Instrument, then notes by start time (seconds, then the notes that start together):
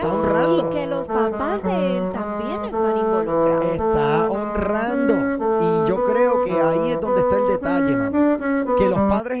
bassoon
0.00 E3
1.07 A3
1.30 G#3
1.62 F#3
2.14 G#3
2.71 A3
3.25 E3
3.77 A3
4.32 G#3
4.86 C#4
5.38 A3
5.94 B3
6.47 E3
7.04 B3
7.61 C#4
8.11 D4
8.39 C#4
8.65 B3
8.94 G3